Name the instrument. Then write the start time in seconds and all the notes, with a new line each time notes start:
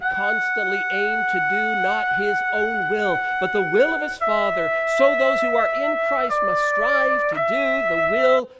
trumpet
0.00 F#5
4.20 E5
6.29 D5
7.35 E5